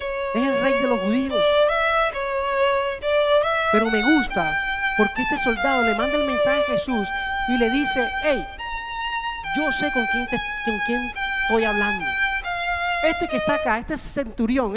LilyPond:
\new Staff \with { instrumentName = "violin" } { \time 4/4 \tempo 4 = 140 cis''2. d''4 | e''4 cis''2 d''4 | e''4 fis''4 g''2 | a''8 g''8 f''4 d''2 |
g''1 | ais''2 g''2 | gis''2 g''4 gis''4 | g''4 f''2 dis''4 | }